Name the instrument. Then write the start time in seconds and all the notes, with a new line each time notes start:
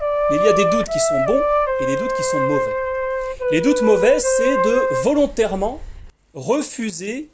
flute
0.00 D5
0.87 E5
1.26 D5
1.66 C5
3.39 B4
4.23 C5